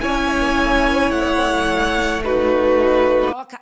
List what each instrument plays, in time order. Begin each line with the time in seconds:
0.00 cello C#4, viola E4, violin C#5 G#5
1.10 cello A3, violin F#5
2.23 viola D#4, violin F#4 B4